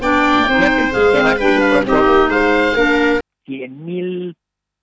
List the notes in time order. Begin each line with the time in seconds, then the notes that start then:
0.00 B3 D4 D5 G5
0.48 C4 D#4 C5
0.91 G#3 G#4 F5
1.12 C4
1.37 G3 D4 B4 G5
1.60 F5
1.85 C4 D#4 G4 D#5
2.06 A#3
2.28 G#3 C5 F5
2.73 A#3 D4 A#4